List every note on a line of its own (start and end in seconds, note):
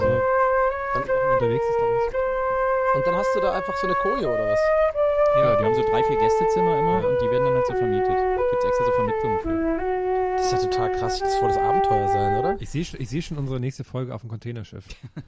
0.00 0.69 C5
0.69 1.04 C#5
1.07 1.40 C5
1.40 2.09 A#4
2.12 3.51 C5
3.51 4.21 C#5
4.22 4.92 D#5
4.93 5.63 D5
5.63 7.01 A4
7.01 7.69 B4
7.69 8.37 F#4
8.37 9.07 B4
9.07 9.42 A4
9.43 9.78 E4
9.78 11.17 F#4
11.19 12.59 G4